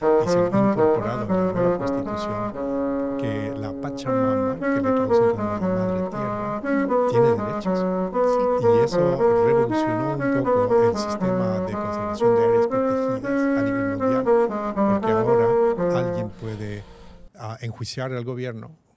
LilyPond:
\new Staff \with { instrumentName = "bassoon" } { \time 4/4 \tempo 4 = 118 dis8 f8 g8 dis8 gis8 fis8 f8 cis8 | gis4 cis2. | c'4 cis'8 c'8 ais8 gis8 fis4 | gis4 cis'8 b8 ais8 gis8 fis4 |
b4 ais8 f8 ais4 dis'4 | cis'8 b8 ais8 gis8 fis4 gis4 | ais4 c'4 cis'4. c'8 | ais8 gis8 g8 a8 ais4 f4 | }